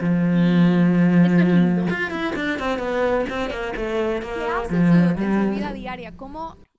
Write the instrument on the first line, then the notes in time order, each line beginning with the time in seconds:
cello
0.00 F3
1.89 F4
2.10 E4
2.35 D4
2.59 C4
2.78 B3
3.29 C4
3.50 A#3
3.76 A3
4.22 A#3
4.69 F3
5.15 G3